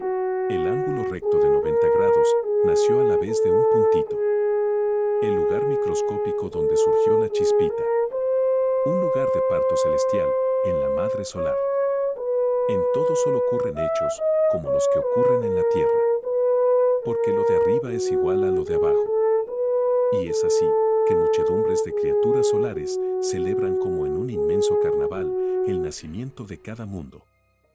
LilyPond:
\new Staff \with { instrumentName = "horn" } { \time 4/4 \tempo 4 = 74 fis'4. gis'8 ais'4 gis'4 | a'4 gis'2. | a'4 gis'8 ais'8 c''2~ | c''2 cis''4 b'4~ |
b'4 e''8 dis''8 cis''8 b'8 ais'4 | b'4 ais'4 fis'4 gis'8 a'8 | b'4 a'2 gis'4 | fis'2 gis'4 fis'4 | }